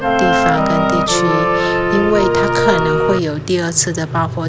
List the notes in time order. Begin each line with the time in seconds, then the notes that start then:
0.00 A3 C4 C5 F5
0.52 G3 A#4 D#5
1.06 F3 F4 A4 D5
1.62 D#5
2.13 A#3 A#4
2.67 F#4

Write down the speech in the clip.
地方跟地区，因为它可能会有第二次的爆破。